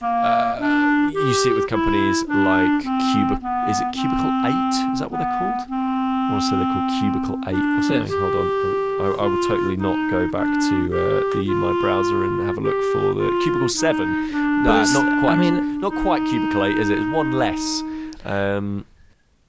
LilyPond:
\new Staff \with { instrumentName = "clarinet" } { \time 4/4 \tempo 4 = 106 ais4 d'4 g'4 e'4 | d'4 c'4 b4 c'4~ | c'4 b4 c'2~ | c'4~ c'16 d'4 g'4.~ g'16~ |
g'16 f'4 dis'4 d'4 g'8.~ | g'16 f'2 g'4 f'8.~ | f'16 dis'4 d'2~ d'8. | dis'1 | }